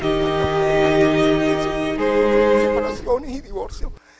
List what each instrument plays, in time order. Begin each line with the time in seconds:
0.00 cello D#3, viola D#4, violin G4 D#5
1.96 cello G#3, violin G#4 C5